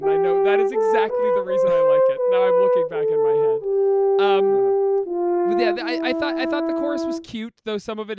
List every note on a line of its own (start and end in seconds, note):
0.01 0.72 G4
0.72 1.08 A4
1.09 1.45 B4
1.46 2.16 C5
2.16 2.88 B4
2.91 3.61 A4
3.61 5.05 G4
5.05 5.77 F4
5.77 7.21 E4